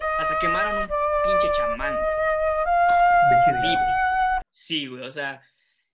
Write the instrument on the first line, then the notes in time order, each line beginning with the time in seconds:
flute
0.00 D#5
0.88 D5
1.79 D#5
2.65 F5
3.51 F#5